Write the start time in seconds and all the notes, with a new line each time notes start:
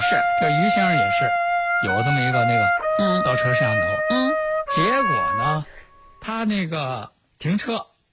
0.00 F5
1.87 F#5
2.32 F5
2.81 D#5
4.66 C#5